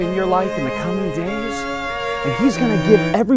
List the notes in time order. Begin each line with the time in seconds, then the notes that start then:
0.00 G#3 G#4 C5 D#5
1.25 C#4 C#5 F5
1.89 A#3 A#4
2.52 E3 D#4 G5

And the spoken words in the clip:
in your life in the coming days, and He's going to give every